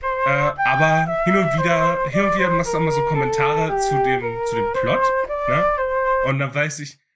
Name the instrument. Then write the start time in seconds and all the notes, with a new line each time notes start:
flute
0.01 C5
0.57 G5
1.06 E5
1.57 C5
2.12 D5
2.38 C5
2.65 A#4
3.14 A4
3.67 G4
4.21 A#4
4.73 C5
5.28 D5
5.77 C5